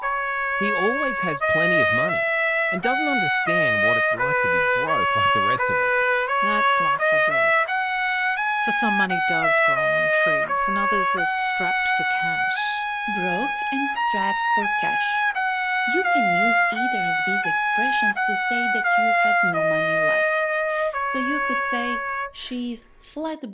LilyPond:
\new Staff \with { instrumentName = "trumpet" } { \time 4/4 \tempo 4 = 86 cis''2 dis''4 e''4 | fis''4 dis''4 b'4 cis''4 | b'4 cis''4 dis''8 e''8 fis''4 | gis''4 fis''8 e''8 dis''4 cis''4 |
fis''2 gis''2 | ais''4 gis''4 fis''4 f''4 | fis''4 gis''4 fis''4 f''4 | dis''2 cis''2 | }